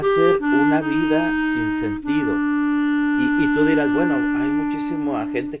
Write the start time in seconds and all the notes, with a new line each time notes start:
0.01 G4
0.40 D4
0.79 D#4
2.02 D4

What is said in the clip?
a ser una vida sin sentido. Y, y, tú dirás, bueno, hay muchísima gente